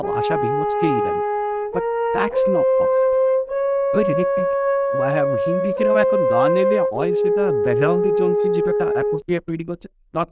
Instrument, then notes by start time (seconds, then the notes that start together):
horn
0.02 G#4
1.73 A#4
2.32 C5
3.48 C#5
5.76 C5
6.94 G#4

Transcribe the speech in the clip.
আশা, ভিন্ন scale but lost Hindi cinema এখন গান এলে হয় সেটা ব্যাকগ্রাউন্ডে চলছে, যেটা একটা অ্যাটমসফিয়ার তৈরি করছে নট